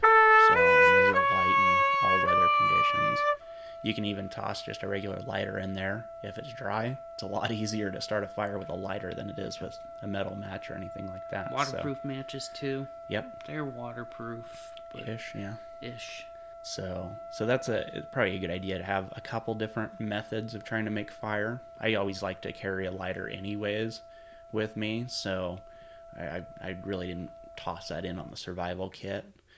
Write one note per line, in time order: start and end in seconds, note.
0.03 0.55 A4
0.55 1.12 B4
1.13 2.26 C#5
2.26 3.39 D5
3.39 28.29 E5